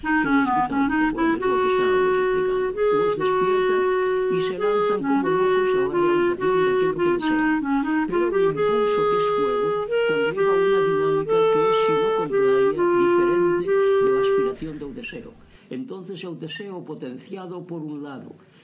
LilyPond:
\new Staff \with { instrumentName = "clarinet" } { \time 4/4 \tempo 4 = 132 dis'8 cis'8 b8 cis'8 dis'8 e'8 fis'4~ | fis'2 gis'4 fis'4~ | fis'2 gis'4 cis'8 fis'8~ | fis'4 f'4 fis'4~ fis'16 f'8 dis'16~ |
dis'8. cis'8 dis'8 f'8 g'8 gis'4~ gis'16~ | gis'4.~ gis'16 ais'4 g'4~ g'16~ | g'8. a'2~ a'16 g'4 | f'2 g'2 | }